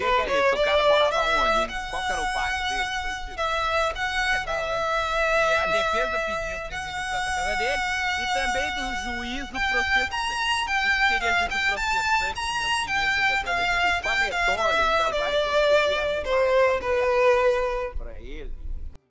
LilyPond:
\new Staff \with { instrumentName = "violin" } { \time 4/4 \tempo 4 = 107 b'8 cis''8 d''4 e''4 fis''4~ | fis''2 e''4 fis''4 | e''1 | fis''1~ |
fis''4 g''4 ais''4 g''4 | f''8 g''8 a''4 ais''4 g''4 | f''4 g''8 f''8 e''4 d''4~ | d''4 c''4 b'2 | }